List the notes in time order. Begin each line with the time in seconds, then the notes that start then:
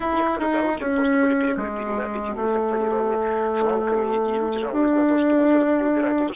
0.00 E4
0.39 D#4
0.80 C#4
1.56 G#3
2.35 A3
4.72 D4